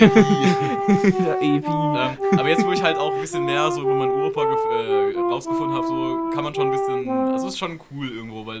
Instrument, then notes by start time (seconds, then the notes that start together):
saxophone
0.00 G4
1.07 F#4
1.59 D4
2.17 G4
3.27 F4
3.79 G4
4.32 A4
4.84 G4
5.11 F4
5.41 E4
6.51 G4
7.02 C4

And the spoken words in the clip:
Evi. Der Evi. ähm, aber jetzt, wo ich halt auch ein bisschen mehr so über meinen Uropa gef- äh, rausgefunden habe, so kann man schon ein bisschen, also ist schon cool irgendwo, weil